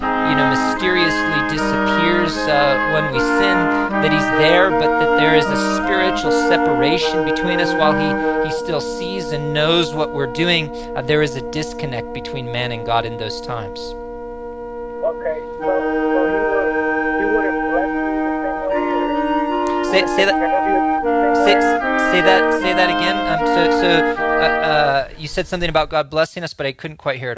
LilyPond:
<<
  \new Staff \with { instrumentName = "flute" } { \time 4/4 \tempo 4 = 77 gis'4 c''4 dis''4 c''4 | ais'4 dis''4 f''4 dis''8 f''8~ | f''4 g''2 f''4~ | f''1~ |
f''1 | g''1 | ais''4. gis''8 g''4 f''4 | dis''4 f''2 dis''4 | }
  \new Staff \with { instrumentName = "oboe" } { \time 4/4 dis'4 gis'4 ais'4 gis'4 | f'4 g'4 ais'4. c''8 | ais'1~ | ais'1~ |
ais'1~ | ais'1~ | ais'2.~ ais'8 gis'8 | g'4 c''4 ais'8 gis'8 g'4 | }
  \new Staff \with { instrumentName = "clarinet" } { \time 4/4 c'4 dis'2. | d'4 dis'4. d'8 dis'4 | d'4 dis'2 d'4~ | d'1~ |
d'1 | dis'1 | f'8 dis'8 f'4 dis'4 d'4 | dis'2 d'4 ais4 | }
  \new Staff \with { instrumentName = "bassoon" } { \time 4/4 gis,4 gis4 g4 gis4 | ais8 gis8 g8 dis8 ais4 g8 gis8 | ais4 dis8 f8 g8 dis8 ais4~ | ais1~ |
ais1 | dis2. dis'4 | d'2 dis'4 ais4 | c'8 ais8 gis4 ais4 dis4 | }
>>